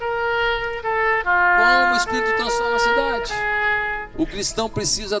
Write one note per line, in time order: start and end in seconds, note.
0.00 0.82 A#4
0.83 1.24 A4
1.24 2.05 F4
2.05 2.45 A4
2.45 3.27 A#4
3.28 4.10 G#4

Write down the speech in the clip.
como o Espírito transforma a cidade? O cristão precisa